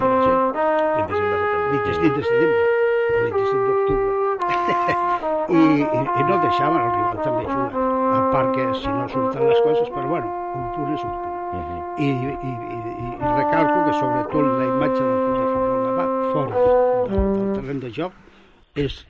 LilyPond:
\new Staff \with { instrumentName = "trombone" } { \time 4/4 \tempo 4 = 109 c'4 dis'4 gis'2 | ais'2 g'2 | f'4. dis'8 cis'8 dis'8 f'4~ | f'4 dis'8 cis'8 c'2 |
cis'8 c'8 ais4 f'2~ | f'1 | d'2 c'2~ | c'2 b4 g4 | }